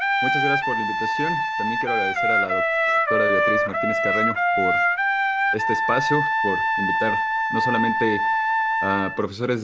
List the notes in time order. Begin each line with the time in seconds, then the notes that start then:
0.00 G5
0.62 A5
1.86 G5
2.15 F5
2.48 E5
3.06 D5
3.73 E5
4.35 F5
4.96 G5
5.58 A5